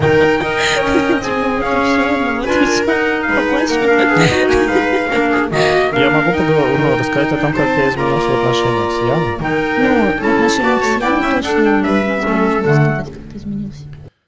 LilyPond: <<
  \new Staff \with { instrumentName = "trumpet" } { \time 4/4 \tempo 4 = 147 g''2. gis''4 | f''2 gis''4 fis''4 | f''8 fis''16 gis''16 fis''8 f''4 dis''8 gis''8 f''8~ | f''4. dis''4 f''4 g''8~ |
g''2~ g''8 a''4 ais''8~ | ais''2. g''4~ | g''4 a''2 g''4 | fis''8 g''8 e''2 fis''4 | }
  \new Staff \with { instrumentName = "viola" } { \time 4/4 ais'4 dis''2. | cis''2 b'8 ais'4. | b'4 ais'4 gis'8 fis'4 b'8~ | b'8 ais'8 gis'8 fis'4 ais'4.~ |
ais'2~ ais'8 c''4 d''8~ | d''2. ais'4~ | ais'4 a'4 d''8 cis''8 d''8 e''8 | a'4 b'4 a'2 | }
  \new Staff \with { instrumentName = "clarinet" } { \time 4/4 dis'4 ais'2 gis'4~ | gis'2 f'4 dis'4~ | dis'4. d'4 dis'4.~ | dis'8 d'4 ais4 d'4 dis'8~ |
dis'2.~ dis'8 f'8~ | f'2. dis'4~ | dis'4 e'4 fis'4 e'4 | d'4. cis'16 b16 cis'4 a4 | }
  \new Staff \with { instrumentName = "double bass" } { \time 4/4 dis4 dis'4 cis'4 c'4 | cis'2 d'4 dis'4 | gis4 ais4 b4 ais8 gis8~ | gis8 ais4 dis4 ais4 dis'8~ |
dis'8 dis4 dis'8 d'8 c'4 ais8~ | ais2. dis4 | d'4 cis'4 b8 a8 b8 cis'8 | d'4 g4 a4 d4 | }
>>